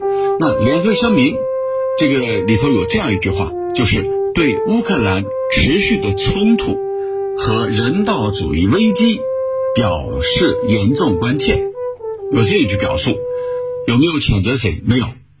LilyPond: \new Staff \with { instrumentName = "horn" } { \time 4/4 \tempo 4 = 138 g'4 c''4 b'4 c''4~ | c''4 ais'2 a'8 g'8 | f'4 g'4 a'4 ais'4 | c''4 g'2.~ |
g'1 | b'4 c''2 b'4~ | b'4 a'4 g'4 b'8 a'8 | g'4 c''4 b'2 | }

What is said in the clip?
那联合声明这个里头有这样一句话，就是对乌克兰持续的冲突和人道主义危机表示严重关切。有这一句表述，有没有谴责谁？没有。